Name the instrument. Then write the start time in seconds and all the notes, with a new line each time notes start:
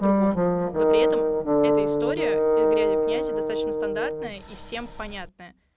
bassoon
0.00 G3
0.34 F3
0.73 D#3
1.44 D3
2.15 D#3